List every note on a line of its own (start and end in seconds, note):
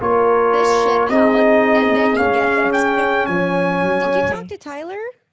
0.00 1.08 A#3
0.00 1.09 F4
0.00 1.10 A#4
0.00 1.09 C#5
1.08 2.17 C4
1.08 2.16 D#4
1.08 3.29 G#4
1.08 2.16 D#5
2.16 4.34 C#4
2.16 3.27 C#4
2.16 2.70 F5
2.72 3.26 G5
3.26 3.82 F3
3.26 4.36 C#5
3.26 4.35 G#5
3.82 4.36 F#3